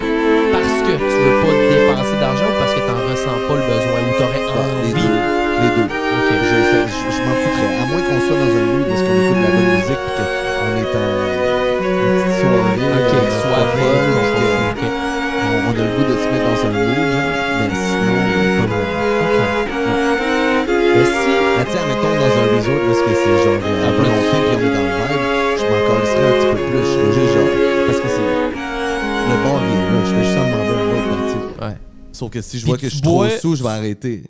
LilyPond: <<
  \new Staff \with { instrumentName = "violin" } { \time 4/4 \tempo 4 = 61 a'4 b'8 c''8 d''4 dis''4~ | dis''4 f''4 g''4 gis''4~ | gis''4 ais''8 gis''8 fis''4 dis''4 | cis''4 dis''4 f''4 fis''4 |
dis''4 f''4 fis''4 f''4 | fis''4 f''4 dis''4 cis''4 | dis''4 f''4 dis''4 cis''4~ | cis''4 fis''4 dis''2 | }
  \new Staff \with { instrumentName = "violin" } { \time 4/4 e'8 fis'8 g'8 a'8 b'4 c''4~ | c''4 f'4 ais'4 c''4 | cis''2.~ cis''8 b'8~ | b'8 ais'8 b'2 ais'4 |
gis'2 ais'4 b'4 | ais'4 gis'8 ais'8 c''4 ais'4 | gis'4. cis''8 c''4 gis'4~ | gis'4 ais'2 gis'8 fis'8 | }
  \new Staff \with { instrumentName = "viola" } { \time 4/4 c'4 d'4 g'2 | gis'2 g'8 f'8 dis'4 | f'4 fis'8 f'8 fis'2~ | fis'2 gis'4 cis'4 |
dis'4 cis'2 gis'4 | cis'8 dis'8 f'8 g'8 gis'4 f'4 | dis'4 cis'8 gis'4 fis'8 f'4~ | f'8 dis'8 cis'2 c'4 | }
  \new Staff \with { instrumentName = "cello" } { \time 4/4 a4 g2 c'4~ | c'4 d'4 dis'8 d'8 c'4 | cis'4 fis4 ais4 b4 | fis4 b8 ais8 gis4 ais4 |
c'4 cis'4 fis4 gis4 | ais8 c'8 cis'4 gis4 ais4 | c'4 cis'4 gis4 cis4 | cis'8 b8 ais8 gis8 fis4 gis4 | }
>>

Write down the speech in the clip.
Parce que tu veux pas dépenser d'argent ou parce que t'en ressens pas le besoin ou t'aurais Bah, envie. les deux. Les deux. Je, je, je m'en foutrais. À moins qu'on soit dans un mood où est-ce qu'on écoute de la bonne musique puis qu'on est en euh, une petite soirée OK, euh, fofolle, qu'on que on, on a le goût de se mettre dans un mood, genre. Mais sinon, euh, pas vraiment. OK. Non. Ben si... Mais tu sais, admettons dans un resort où est-ce que c'est genre euh, à Ah, là, volonté puis on est dans le vibe, je m'en calisserais un petit peu plus. Je serais juste genre. Parce que c'est. Le bar, il est là. Je fais juste en demander un autre that's it. Ouais. Sauf que si je vois que je suis trop sous, je vais arrêter.